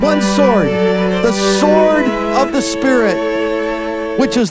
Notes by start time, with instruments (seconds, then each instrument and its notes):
0.00 cello G3, viola G4, violin B4 D5
0.60 cello F#3, violin A4, viola A4
0.97 violin B4
1.09 violin C5
1.23 cello G3, viola G4, violin B4
1.57 viola F#4
1.85 cello G#3
1.91 viola E4, violin E5
2.50 cello A3, violin A4 C#5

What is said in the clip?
one sword, the sword of the Spirit which is